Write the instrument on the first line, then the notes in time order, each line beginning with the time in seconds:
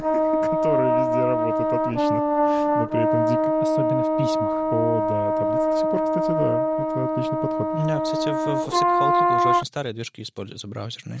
trombone
0.00 D#4
1.93 D4
2.88 D#4
8.71 F4